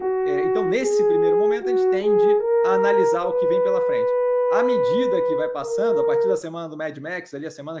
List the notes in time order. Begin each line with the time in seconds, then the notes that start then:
0.00 F#4
0.80 G#4
1.60 F#4
2.00 G#4
2.40 A#4
3.21 B4
5.61 A#4